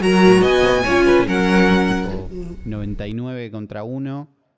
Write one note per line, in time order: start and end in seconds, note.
0.00 0.42 F#3
0.00 0.83 F#4
0.00 0.41 A#4
0.00 0.43 A#5
0.41 0.83 B3
0.41 0.83 D#5
0.41 1.27 G#5
0.83 1.27 C#4
0.83 1.26 F4
0.83 1.04 C#5
1.05 1.26 B4
1.26 2.11 F#3
1.26 2.09 C#4
1.26 2.10 A#4
1.26 2.12 F#5